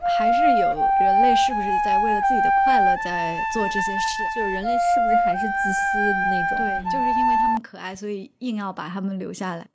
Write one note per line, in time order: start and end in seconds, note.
0.00 0.74 F5
0.75 1.48 G5
1.48 2.22 G#5
2.22 2.95 G5
2.95 4.62 A5
4.62 5.33 F5
5.33 6.81 G5
6.84 7.57 A5